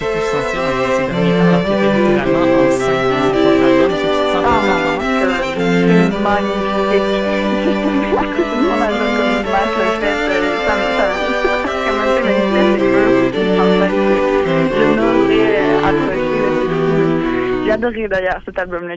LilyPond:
<<
  \new Staff \with { instrumentName = "violin" } { \time 4/4 \tempo 4 = 108 e''2 d''2 | c''4 e''4 d''8 c''8 d''4 | f''4 e''8 f''16 g''16 f''8 e''8 d''4~ | d''2. e''4 |
f''4 e''4 f''8 g''16 f''4~ f''16 | g''4 e''4 d''4 c''4 | d''4 b'4 c''4 b'8 a'8~ | a'4 b'4 g'4 fis'4 | }
  \new Staff \with { instrumentName = "violin" } { \time 4/4 c''2. b'4 | g'1~ | g'2 a'4 b'4~ | b'2.~ b'8 cis''8 |
d''4 cis''4 d''2~ | d''4. c''4 b'8 g'4 | a'4 g'4. fis'8 g'4 | fis'8 e'8 fis'4. e'4 dis'8 | }
  \new Staff \with { instrumentName = "viola" } { \time 4/4 a'4 g'4 a'4 g'8 f'8 | e'4 c'8 d'8 e'4 d'4~ | d'4 c'2 g'4~ | g'4 d'2. |
b4 a'2. | g'2~ g'8 f'8 e'4 | d'2 c'8 d'8 e'4 | d'8. c'16 b2. | }
  \new Staff \with { instrumentName = "cello" } { \time 4/4 a8 b8 c'4 f4 g4 | c2 c'4 b4~ | b4 c'4 f4 g4~ | g2. gis4~ |
gis4 a4 d'4 c'4 | b4 c'4 g4 c4 | fis4 g8 b8 e8 d8 c4 | d4 dis4 e4 b,4 | }
>>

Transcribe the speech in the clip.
a pu se sentir dans les, ces derniers temps alors qu'il était littéralement enceint de son propre album? Est-ce que tu te sens comme Oh ça en ce moment? C'est magnifique. Si je pouvais accoucher de mon album comme une masse le fait, euh, ça, ça, ça serait même fait, mais il pète des murs aussi sans tête que je n'oserais euh, approcher, là, c'est fou, là. J'ai adoré d'ailleurs cet album-là